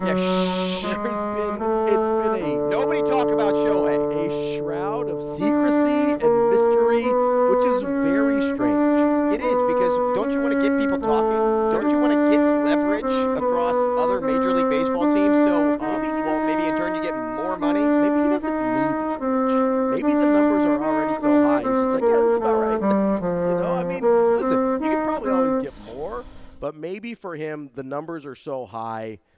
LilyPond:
\new Staff \with { instrumentName = "bassoon" } { \time 4/4 \tempo 4 = 75 fis4 gis4 a4 d4~ | d2~ d8. d'4 ais16~ | ais8. b4 cis'4 d'4 b16~ | b8. cis'4 a4 d'4~ d'16~ |
d'16 c'8 b4 c'4 d'4 dis'16~ | dis'2 d'4 dis'4 | c'4 d'4 dis'8 d'8 c'8 ais8 | a8 g8 f4 ais8 c'8 dis'8 c'8 | }